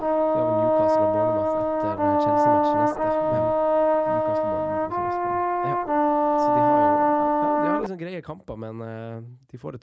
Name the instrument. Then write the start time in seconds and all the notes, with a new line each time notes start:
trombone
0.00 D#4
1.96 D4
2.97 D#4
4.90 F4
5.86 D4